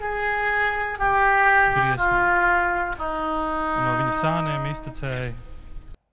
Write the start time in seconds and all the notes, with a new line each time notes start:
0.00 G#4
0.98 G4
1.96 F4
2.98 D#4